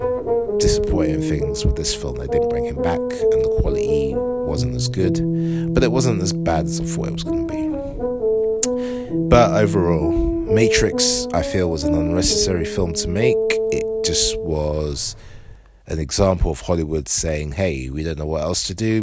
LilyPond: \new Staff \with { instrumentName = "tuba" } { \time 4/4 \tempo 4 = 132 b8 ais8 gis4 dis4 gis4~ | gis4 ais4 b4 a4 | gis8 a8 b4 b,4 e4~ | e1 |
e'8 dis'8 cis'8 b8 a4 b4 | e2 e'4 a4 | b4 cis'4 d'4 gis4~ | gis4 a2. | }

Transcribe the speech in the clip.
disappointing things with this film. They didn't bring him back, and the quality wasn't as good, but it wasn't as bad as I thought it was going to be. But overall, Matrix, I feel, was an unnecessary film to make. It just was an example of Hollywood saying, hey, we don't know what else to do.